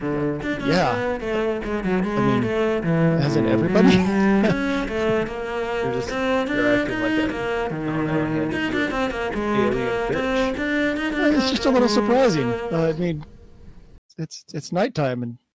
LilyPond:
\new Staff \with { instrumentName = "cello" } { \time 4/4 \tempo 4 = 148 d4 d'8 cis'8 b4 a4 | gis8 fis8 gis4 a4 e4 | a,4 fis4 g4 cis'4 | a4 ais2 c'4 |
d'4 dis'4 ais4 dis4~ | dis4 dis'8 d'8 c'8 ais8 gis4 | ais4 c'4 d'4 dis'8 d'8 | c'8 ais8 gis4 ais2 | }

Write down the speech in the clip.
yeah. I mean, hasn't everybody? You're just you're acting like I, I don't know, handed you a alien fish. Uh, it's just a little surprising. Uh, I mean, it's it's nighttime and